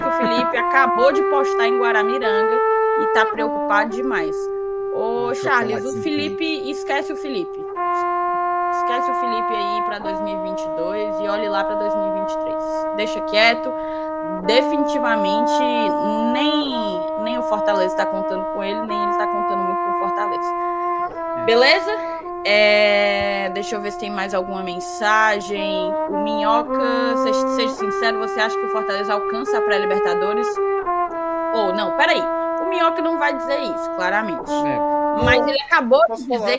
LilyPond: \new Staff \with { instrumentName = "trombone" } { \time 4/4 \tempo 4 = 54 e'8 f'8 g'4 a'4 d'8 g'8~ | g'2. f'4~ | f'4 dis'2.~ | dis'4 d'2 dis'4~ |
dis'4 f'2 e'4 | f'2. dis'8 d'8 | c'4 g'4. gis'4 g'16 f'16 | e'2. d'4 | }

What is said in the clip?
que o Felipe acabou de postar em Guaramiranga e está preocupado demais. Ô, Charles, o Felipe, esquece o Felipe esquece o Felipe aí para 2022 e olhe lá para 2023. Deixa quieto. Definitivamente nem nem o Fortaleza está contando com ele, nem ele está contando muito com o Fortaleza. É. Beleza? É, deixa eu ver se tem mais alguma mensagem. O Minhoca, seja, seja sincero, você acha que o Fortaleza alcança a pré-Libertadores? Ou não, peraí. O Minhoca não vai dizer isso, claramente. É. Mas ele acabou de dizer falar.